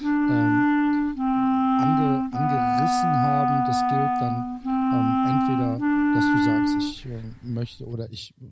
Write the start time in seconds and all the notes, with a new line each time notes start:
0.00 D4
1.14 C4
2.29 B3
4.62 C4
5.77 D4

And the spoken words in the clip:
ähm, ange, angerissen haben. Das gilt dann ähm, entweder, dass du sagst, ich äh, möchte oder ich